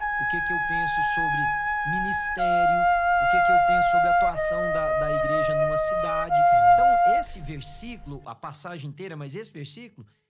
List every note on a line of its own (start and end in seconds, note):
0.00 2.38 G#5
2.38 4.31 F5
4.33 6.27 D#5
6.28 7.24 F5